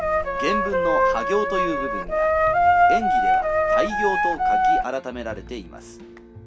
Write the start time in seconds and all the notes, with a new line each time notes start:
0.00 D#5
0.24 C#5
0.71 C5
1.13 C#5
2.08 D#5
2.53 F5
2.99 F#5
3.42 D#5
3.89 G#5
4.37 F#5